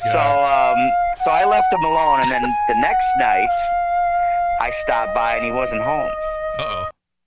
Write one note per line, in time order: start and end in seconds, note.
0.00 1.15 F5
1.17 1.73 F#5
1.73 2.31 A#5
2.32 2.89 G#5
2.89 3.46 F#5
3.46 4.61 F5
4.62 6.91 D#5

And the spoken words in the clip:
So um so I left him alone and then the next night I stopped by and he wasn't home. uh oh.